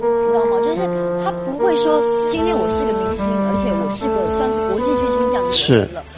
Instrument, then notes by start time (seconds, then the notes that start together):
bassoon
0.00 A#3
0.75 F3
1.57 A#3
2.35 A3
3.16 G3
3.99 A3
4.76 B3